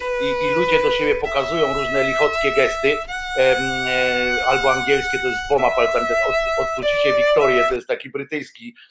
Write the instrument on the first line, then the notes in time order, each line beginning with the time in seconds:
violin
0.00 B4
1.24 E5
3.07 F#5
5.58 E5
6.82 D5
7.40 E5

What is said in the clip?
I, i ludzie do siebie pokazują różne lichockie gesty, albo angielskie, to jest z dwoma palcami, tak odw- odwrócicie Wiktorię, to jest taki brytyjski